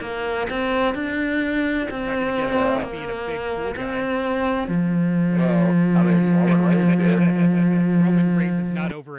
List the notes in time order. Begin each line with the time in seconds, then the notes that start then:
0.00 A#3
0.49 C4
0.94 D4
1.90 C4
2.81 A#3
3.75 C4
4.67 F3